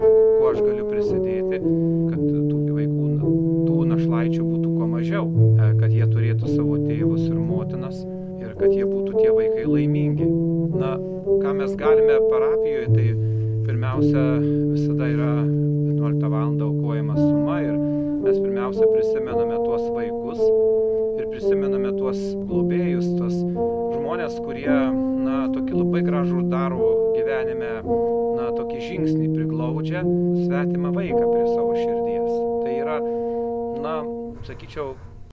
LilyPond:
\new Staff \with { instrumentName = "tuba" } { \time 4/4 \tempo 4 = 56 a8 gis8 fis8 e8 d4 e4~ | e4 a,4 d8 e8 fis4 | g8 a8 d8 e8 fis8 g8 a4 | a,4 d2. |
d'4 g8 a8 ais4 a4 | g4 f4 ais4 c'4 | f4 a4 ais4 dis4 | f4 ais2. | }